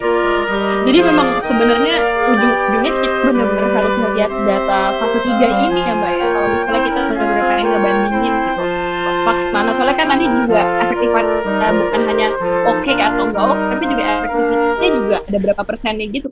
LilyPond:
<<
  \new Staff \with { instrumentName = "flute" } { \time 4/4 \tempo 4 = 126 d''4 dis''4 f''4 g''4 | f''4 g''4 dis''4 d''4~ | d''4 e''2 f''4 | gis''4 g''2 f''4 |
g''2 a''2 | g''2 f''4 d''4 | dis''8 d''8 c''2 ais'4 | dis''4 f''2 dis''4 | }
  \new Staff \with { instrumentName = "oboe" } { \time 4/4 ais'2 c''8 d''8 dis''4 | d''2 c''4 b'4~ | b'4 c''2.~ | c''4 cis''4 c''8 ais'8 gis'4 |
cis''4 c''2.~ | c''4. ais'8 a'4 ais'4~ | ais'2 a'4 f'4 | ais'4 c''4 ais'2 | }
  \new Staff \with { instrumentName = "clarinet" } { \time 4/4 f'4 g'4 gis'4 ais'4~ | ais'8 gis'8 g'2.~ | g'2. c'4 | f'2 e'4 f'4~ |
f'4 e'4 f'2~ | f'4 e'4 f'2 | dis'8 f'8 g'4 f'8 dis'8 d'4 | dis'2 d'4 g'4 | }
  \new Staff \with { instrumentName = "bassoon" } { \time 4/4 ais8 gis8 g4 f4 dis4 | ais4 b4 c'4 g4~ | g4 c'4. ais8 gis8 g8 | f4 ais4 c'8 cis'4 c'8 |
ais4 c'4 f2 | c'4 c4 f4 ais8 a8 | g8 f8 dis4 f4 ais,4 | g4 gis4 ais4 dis4 | }
>>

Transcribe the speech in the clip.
Jadi memang sebenarnya ujung-ujungnya kita benar-benar harus ngelihat data fase 3 ini ya Mbak ya. Kalau misalnya kita benar-benar pengen ngebandingin gitu. Vaksin mana? Soalnya kan nanti juga efektif bukan hanya oke okay atau enggak oke, tapi juga efektivitasnya juga ada berapa persennya gitu